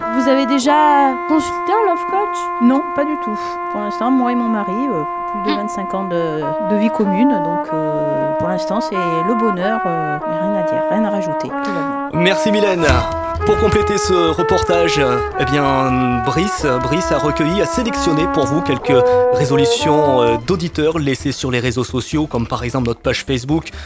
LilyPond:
\new Staff \with { instrumentName = "trombone" } { \time 4/4 \tempo 4 = 94 e'4 f'2.~ | f'1~ | f'2 dis'4 d'4 | dis'2 f'4 fis'4 |
dis'2 cis'4 dis'4 | e'4 gis'4. a'8 gis'4 | fis'2 e'2 | cis'4. b4 ais8 d'4 | }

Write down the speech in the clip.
Vous avez déjà consulté un love coach? Non, pas du tout. Pour l'instant, moi et mon mari, euh, plus de 25 ans de, de vie commune, donc euh, pour l'instant, c'est le bonheur, euh, rien à dire, rien à rajouter, tout va bien. Merci Mylène. Pour compléter ce reportage, eh bien Brice, Brice a recueilli, a sélectionné pour vous quelques résolutions euh, d'auditeurs laissées sur les réseaux sociaux, comme par exemple notre page Facebook,